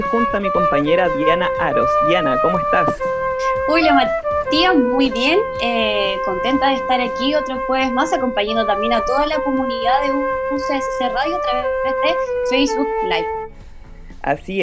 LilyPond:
\new Staff \with { instrumentName = "flute" } { \time 4/4 \tempo 4 = 142 cis''4 d''4 c''2 | d''4 dis''4 d''4 c''4~ | c''4 f''8 e''8 d''8 c''8 b'4 | c''1~ |
c''1 | d''2 c''2~ | c''2~ c''8 d''4 c''8~ | c''4 b'4 a'2 | }